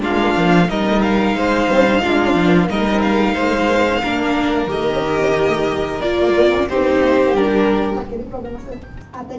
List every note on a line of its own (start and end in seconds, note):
0.00 0.35 G#3
0.00 0.67 D4
0.00 0.68 F4
0.00 0.69 F5
0.36 0.69 F3
0.67 1.33 G3
0.67 2.01 D#4
0.67 1.36 A#4
0.67 1.01 D#5
1.01 2.68 F5
1.33 1.67 G#3
1.33 2.02 C5
1.68 2.01 G3
2.02 2.34 G#3
2.02 2.68 D4
2.02 2.68 F4
2.34 2.67 F3
2.68 3.35 G3
2.68 4.02 D#4
2.68 3.34 A#4
2.68 3.01 D#5
3.01 4.68 F5
3.34 4.02 G#3
3.34 4.00 C5
4.01 4.66 A#3
4.01 4.67 D4
4.01 6.68 A#4
4.66 6.00 D#3
4.66 6.01 G4
4.66 6.01 D#5
6.01 6.69 A#3
6.01 6.69 F4
6.01 6.67 D5
6.68 7.33 C4
6.68 7.35 D#4
6.68 8.01 G4
6.68 7.35 C5
7.33 7.99 G3
7.33 8.02 D4
7.33 8.01 A#4